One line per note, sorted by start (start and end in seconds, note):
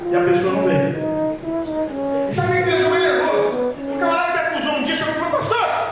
0.00 0.45 F4
0.45 0.92 C#4
0.92 1.39 D#4
1.42 1.65 E4
1.65 1.87 D#4
1.87 2.34 C#4
2.35 3.28 F#4
3.28 3.51 G#4
3.51 3.74 B3
3.76 4.23 C#4